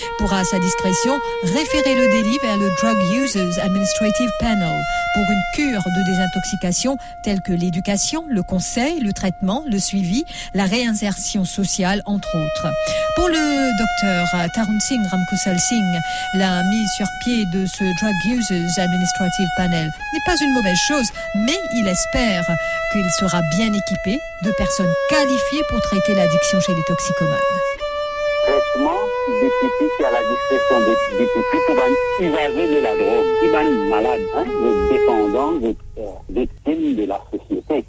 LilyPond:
\new Staff \with { instrumentName = "violin" } { \time 4/4 \tempo 4 = 54 ais'4. c''8 cis''4 dis''4 | f''4 fis''4 f''2~ | f''2. dis''4 | f''4 fis''2. |
gis''8 fis''4. gis''4 e''4~ | e''2 cis''4 d''4 | cis''4 d''4 b'4 cis''4 | b'4 a'2 gis'4 | }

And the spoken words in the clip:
pourra à sa discrétion référer le délit vers le Drug Users Administrative Panel pour une cure de désintoxication telle que l'éducation, le conseil, le traitement, le suivi, la réinsertion sociale, entre autres. Pour le docteur Tarun Singh Ramkusal Singh, la mise sur pied de ce Drug Users Administrative Panel n'est pas une mauvaise chose, mais il espère qu'il sera bien équipé de personnes qualifiées pour traiter l'addiction chez les toxicomanes traitement des types qui à la discrétion des, types pour usager de la drogue, qui sont malades, hein, dépendants, victimes de la société.